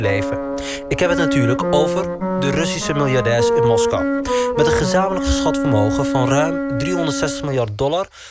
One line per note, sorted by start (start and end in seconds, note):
0.00 1.02 C#3
1.03 1.59 C#4
1.59 2.17 F3
2.19 2.77 F#3
2.79 3.35 G#3
3.35 3.93 A#3
3.93 4.22 C#4
4.25 4.54 B3
4.54 4.81 A#3
4.81 5.09 F#3
5.09 7.56 C#4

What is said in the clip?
leven. Ik heb het natuurlijk over de Russische miljardairs in Moskou. Met een gezamenlijk geschat vermogen van ruim 360 miljard dollar